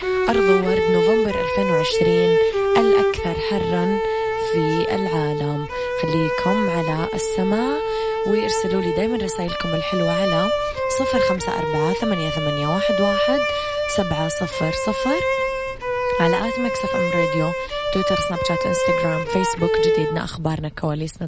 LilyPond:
\new Staff \with { instrumentName = "violin" } { \time 4/4 \tempo 4 = 95 fis'8 g'8 a'4 b'4 a'4 | g'4 a'2.~ | a'4 b'2 a'4~ | a'2. d''4~ |
d''4 c''4 ais'4 d''4~ | d''2. c''4~ | c''4 b'4 c''2 | d''4 c''4. ais'8 a'4 | }